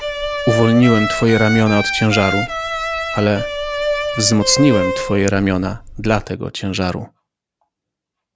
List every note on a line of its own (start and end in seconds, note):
0.00 0.82 D5
0.82 1.24 E5
1.27 1.65 F#5
1.65 2.07 G5
2.09 2.48 F5
2.48 3.32 E5
3.35 4.39 D5
4.39 5.23 C5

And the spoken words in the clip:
Uwolniłem Twoje ramiona od ciężaru, ale wzmocniłem Twoje ramiona dla tego ciężaru.